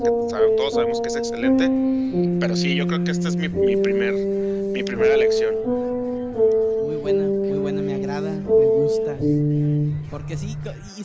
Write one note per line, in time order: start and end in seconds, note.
0.00 0.35 A#3
0.35 0.71 A3
0.72 1.41 A#3
1.41 2.11 C4
2.11 3.52 F3
3.55 4.96 G3
4.96 5.64 A3
5.64 6.34 B3
6.34 7.04 A3
7.04 8.45 G3
8.46 9.17 A3
9.19 9.90 D3